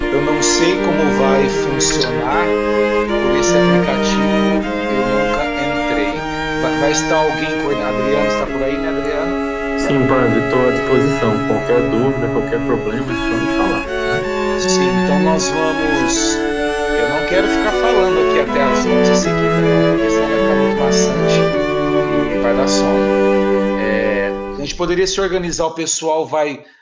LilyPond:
<<
  \new Staff \with { instrumentName = "violin" } { \time 4/4 \tempo 4 = 78 ais'2. c''4 | d''4 dis''4 f''2 | g''2 dis''4 e''4~ | e''1~ |
e''4 gis''4 fis''8 a''4. | gis''4 fis''2. | e''8 d''8 e''8 d''8 cis''4 d''4~ | d''4 b'2. | }
  \new Staff \with { instrumentName = "violin" } { \time 4/4 f'4 g'2 gis'4 | ais'2 c''4 ais'4~ | ais'2 c''4 gis'4~ | gis'1~ |
gis'4 cis''2.~ | cis''8. b'16 a'2 d''8 cis''8 | b'8 a'8 gis'4 a'4. g'8 | fis'4 g'2. | }
  \new Staff \with { instrumentName = "viola" } { \time 4/4 d'2 dis'2 | f'4 dis'2 d'4 | dis'2. cis'4~ | cis'1~ |
cis'4 e'4 fis'2~ | fis'8 e'4 d'4 e'8 fis'4 | b4 e'2 a4 | d'1 | }
  \new Staff \with { instrumentName = "cello" } { \time 4/4 ais4 g4 dis4 gis4~ | gis8 f8 g4 gis4 ais4 | dis2 gis4 cis'4~ | cis'2 cis2~ |
cis4 cis'4 a8 gis8 fis4 | cis'4 d'4. cis'8 b8 a8 | gis8 fis8 e4 a8 g8 fis8 e8 | d4 g2. | }
>>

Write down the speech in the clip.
eu não sei como vai funcionar por esse aplicativo eu nunca entrei. Vai, vai estar alguém coordenando? Adriano está por aí, né, Adriano? Sim, padre, estou à disposição. Qualquer dúvida, qualquer problema, é só me falar, tá? Sim, então nós vamos. Eu não quero ficar falando aqui até as 11 seguida, não, porque senão vai ficar muito maçante e vai dar sono. É, a gente poderia se organizar, o pessoal vai